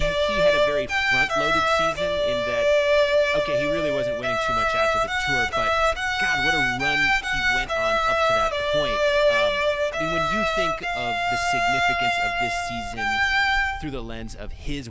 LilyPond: \new Staff \with { instrumentName = "violin" } { \time 4/4 \tempo 4 = 139 d''2 g''4 e''4~ | e''8 d''2.~ d''8~ | d''4.~ d''16 e''2 fis''16~ | fis''8. e''4 fis''2 g''16~ |
g''8. fis''4 e''2 d''16~ | d''2. e''4~ | e''4 f''2.~ | f''2 g''2 | }